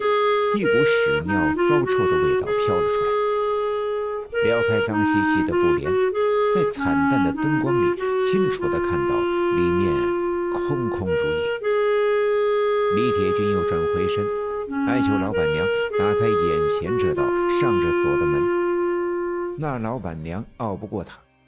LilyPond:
\new Staff \with { instrumentName = "clarinet" } { \time 4/4 \tempo 4 = 98 gis'4 ais'4 dis'8 f'8 fis'4 | gis'2. ais'4 | dis'4 f'8 fis'8 gis'4 cis'4 | dis'8 f'8 fis'4 f'2~ |
f'2 ais'4 gis'4~ | gis'1 | cis'4 ais'4 gis'4. fis'8 | f'1 | }